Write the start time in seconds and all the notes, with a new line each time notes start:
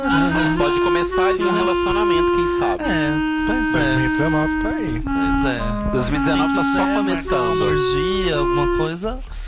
0.01 C#4
0.29 D#4
0.55 F4
1.09 F#4
1.38 F4
2.79 D#4
5.02 C#4
5.55 G#3
6.11 C#4
7.24 F#4
8.32 F4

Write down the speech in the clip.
Pode começar ali um relacionamento, quem sabe. É, pois é. 2019 tá aí. Pois é. 2019 Quem tá só começando. Uma orgia, alguma coisa,